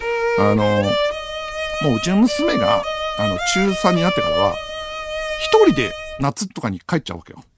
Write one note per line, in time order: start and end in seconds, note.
0.00 0.57 A#4
0.58 0.83 C5
0.83 1.11 D5
1.11 2.24 D#5
2.27 2.83 D5
2.83 3.38 D#5
3.38 3.66 F5
3.68 3.95 D#5
3.95 4.51 D5
4.51 6.21 D#5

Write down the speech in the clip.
あの、もううちの娘が、あの、中3になってからは、一人で夏とかに帰っちゃうわけよ。